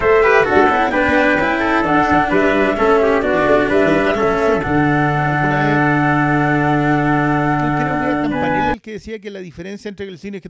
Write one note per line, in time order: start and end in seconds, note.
0.00 0.48 A3
0.00 0.22 A4
0.00 0.23 C5
0.00 0.46 E5
0.22 0.43 G4
0.22 0.44 B4
0.43 0.67 D4
0.43 0.66 F#4
0.43 0.90 A4
0.43 0.90 F#5
0.67 0.91 C#4
0.67 0.91 E4
0.90 1.37 B3
0.90 1.37 D4
0.90 1.59 B4
0.90 1.82 G5
1.37 1.82 C#4
1.37 1.84 E4
1.59 2.28 A4
1.82 2.28 D4
1.82 2.77 D4
1.82 2.31 F#5
2.29 2.77 G3
2.29 2.75 B4
2.29 3.22 E5
2.77 3.22 A3
2.77 3.22 C#4
2.77 3.01 A4
3.01 3.23 G4
3.22 3.45 B3
3.22 4.14 D4
3.22 3.69 F#4
3.22 3.68 D5
3.45 3.68 A3
3.69 4.14 G3
3.69 4.15 B4
3.69 4.61 E5
4.14 4.60 A3
4.14 4.61 C#4
4.14 8.30 A4
4.61 7.86 D3
4.61 8.74 D4
4.61 8.30 F#5
7.86 8.32 D4
8.30 8.74 B3
8.30 8.74 B4
8.30 8.74 G#5